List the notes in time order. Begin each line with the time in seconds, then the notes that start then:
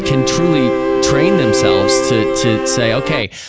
0.00 C3 E4 G4 C5
2.42 C4
2.84 A#3
3.03 D4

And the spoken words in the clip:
can truly train themselves to to say, okay,